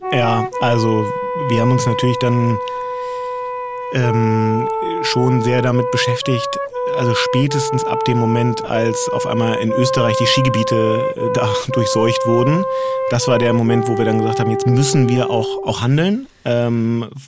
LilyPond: \new Staff \with { instrumentName = "saxophone" } { \time 4/4 \tempo 4 = 121 fis'4 b'2.~ | b'1 | a'2.~ a'8 b'8~ | b'8 cis''4 b'4. a'4~ |
a'4. b'2 c''8~ | c''2~ c''8 b'4 c''8~ | c''2~ c''8 b'4 g'8~ | g'1 | }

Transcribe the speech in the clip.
Ja, also wir haben uns natürlich dann ähm, schon sehr damit beschäftigt, also spätestens ab dem Moment, als auf einmal in Österreich die Skigebiete äh, da durchseucht wurden, das war der Moment, wo wir dann gesagt haben, jetzt müssen wir auch, auch handeln. Ähm,